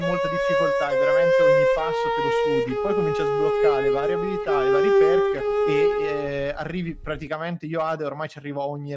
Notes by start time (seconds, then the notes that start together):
0.00 C#5
0.89 C5
1.77 A#4
2.69 G#4
4.46 G4
5.38 G#4